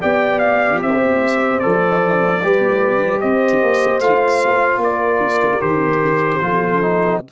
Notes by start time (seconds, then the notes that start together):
0.00 B3 G4 D5 G5
0.39 F5
0.81 C4 C5 E5
1.59 F3 A4 D5
2.42 G3 G4 B4
3.20 C4 C5 D#5
3.62 A#3
3.99 A3 F4 F5
4.77 A#3 A#4
4.83 D5
5.60 D#3 G4 C5
6.40 F3 F4 A4
6.81 D#4